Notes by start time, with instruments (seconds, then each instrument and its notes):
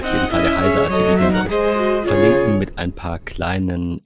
0.00 cello C4, viola D#4, violin D#5 F#5
0.30 cello C#4, viola E4, violin E5
0.59 viola G#4, violin C#5
0.87 cello F#3, viola A4, violin D#5
1.17 viola D#4, violin C5 E5
1.31 violin A#4 F#5
1.45 cello G#3, viola G#4, violin C5 D#5
1.75 viola F#4
2.02 cello C#3, viola F4, violin G#4 C#5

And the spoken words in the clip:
auf jeden Fall der Heise-Artikel, den wir euch verlinken mit ein paar kleinen